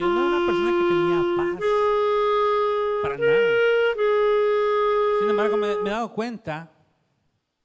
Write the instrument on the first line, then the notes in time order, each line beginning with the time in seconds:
clarinet
0.00 F4
1.58 G#4
3.18 A#4
3.95 G#4